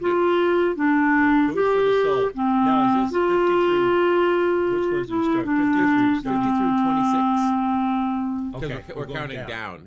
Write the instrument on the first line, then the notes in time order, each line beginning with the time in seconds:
clarinet
0.00 F4
0.75 D4
1.53 G4
2.34 C4
3.11 F4
5.07 E4
5.43 D4
6.22 C4